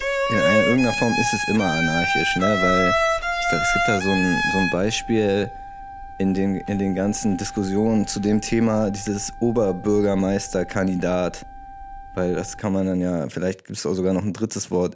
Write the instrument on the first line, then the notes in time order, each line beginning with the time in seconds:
violin
0.00 C#5
0.78 G#5
1.59 G5
2.40 E5
3.21 F5
4.00 G#5
4.79 G5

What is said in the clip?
in einer, irgendeiner Form ist es immer anarchisch, ne, weil ich glaube, es gibt da so ein, so ein Beispiel in den, in den ganzen Diskussionen zu dem Thema, dieses Oberbürgermeisterkandidat. Weil das kann man dann ja, vielleicht gibt es auch sogar noch ein drittes Wort